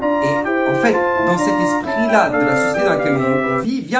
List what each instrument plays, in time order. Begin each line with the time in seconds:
0.00 tuba D4, trombone F4, horn D5, trumpet A#5
0.43 tuba E4, trombone G4, horn C5, trumpet G5
0.92 tuba F4, trombone F4, trumpet A5
1.15 tuba E4
1.36 tuba D4, horn D5, trumpet A#5
1.82 tuba C#4, trombone E4, horn E5, trumpet A5
2.07 trumpet G5
2.28 tuba D4, trombone A4, horn D5, trumpet F5
2.51 tuba C4
2.73 tuba B3, trombone G4, trumpet G5
2.98 trumpet F5
3.18 tuba C4, horn C5, trumpet E5
3.42 horn B4